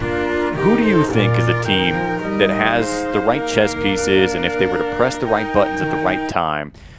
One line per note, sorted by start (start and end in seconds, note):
0.00 0.52 A#3
0.00 0.55 D4
0.00 0.55 F4
0.00 0.81 A#4
0.52 1.07 D#3
0.52 1.11 D#4
0.52 0.80 G4
0.80 1.08 A4
0.80 1.09 C5
1.11 1.66 A#2
1.11 1.65 F4
1.11 2.76 A#4
1.11 1.64 D5
1.64 1.91 D#3
1.64 3.84 D#4
1.64 2.19 G5
1.91 2.18 F3
2.20 2.76 G3
2.20 2.74 D#5
2.74 3.30 G#3
2.74 3.29 C5
2.74 5.21 F5
3.29 5.23 A#3
3.29 6.32 A#4
3.84 5.22 D4
5.22 6.32 D#4
5.22 5.79 D#4
5.22 6.32 G5
5.80 6.32 D#3